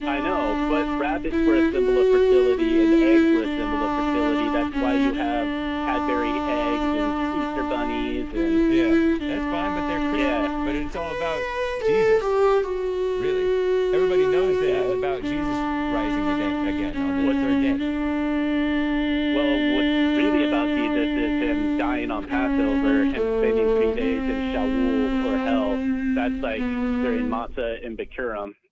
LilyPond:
\new Staff \with { instrumentName = "viola" } { \time 4/4 \tempo 4 = 70 d'4. e'8 fis'4 e'4 | d'4. cis'8 d'2~ | d'4.~ d'16 e'4 d'4~ d'16~ | d'8. b'4 a'8 g'8 fis'4~ fis'16~ |
fis'4.~ fis'16 d'2 cis'16~ | cis'8. d'2.~ d'16~ | d'2 cis'4 a4 | c'2. b4 | }